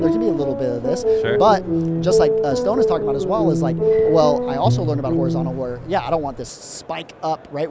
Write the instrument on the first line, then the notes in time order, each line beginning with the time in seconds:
tuba
0.00 E4
0.39 C#4
0.84 B3
1.02 A3
1.24 G#3
1.48 F#3
1.66 E3
2.07 A3
2.50 B3
2.74 A3
2.96 G#3
3.16 F#3
3.35 E3
3.78 A3
4.20 B3
4.64 B2
5.06 E3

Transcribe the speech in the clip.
There's gonna be a little bit of this. Sure. But just like uh, Stone is talking about as well, is like, well, I also learned about horizontal where, yeah, I don't want this spike up, right?